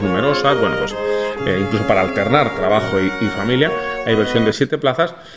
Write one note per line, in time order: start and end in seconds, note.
0.00 0.23 A#3
0.00 0.24 C#4
0.00 0.46 F4
0.00 0.43 C#5
0.23 0.46 G#3
0.23 0.46 C4
0.43 0.91 G3
0.43 0.89 A#3
0.43 0.89 A#4
0.43 0.88 D#5
0.89 1.38 G#3
0.89 1.35 D#4
0.89 2.26 G#4
0.89 1.36 C5
1.37 1.81 C#3
1.37 3.63 C#4
1.37 2.68 F5
1.81 2.02 C#4
2.02 2.25 C4
2.26 2.48 A#3
2.26 3.64 A#4
2.53 2.74 G#3
2.68 3.63 F#3
2.68 3.59 F#5
3.63 4.09 A#3
3.63 4.52 F#4
3.63 4.08 C#5
4.08 4.52 B3
4.08 4.52 B4
4.08 4.52 D#5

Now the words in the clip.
numerosas, bueno, pues eh, incluso para alternar trabajo y, familia, hay versión de 7 plazas,